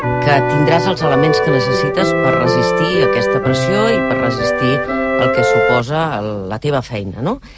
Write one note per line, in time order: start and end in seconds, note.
0.00 0.99 B2
0.00 0.97 D4
0.00 0.97 F#4
0.00 0.98 B4
0.97 1.24 B3
0.97 1.48 F#4
0.97 1.94 B4
0.97 1.95 D5
1.24 1.45 A3
1.45 1.70 G3
1.45 2.43 G4
1.70 1.95 F#3
1.94 2.42 E3
1.94 2.90 C5
1.94 2.45 E5
2.42 2.91 F3
2.42 2.92 A4
2.42 3.42 D5
2.90 3.41 G3
2.90 5.34 G4
2.90 3.38 B4
3.41 3.91 C3
3.41 4.37 C5
3.41 4.37 E5
3.91 4.37 C4
4.37 4.85 B3
4.37 4.86 D5
4.86 5.34 C4
4.86 5.80 C5
4.86 5.35 E5
5.34 5.80 A3
5.34 5.80 A4
5.34 5.80 F5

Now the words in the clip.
que tindràs els elements que necessites per resistir aquesta pressió i per resistir el que suposa el, la teva feina, no?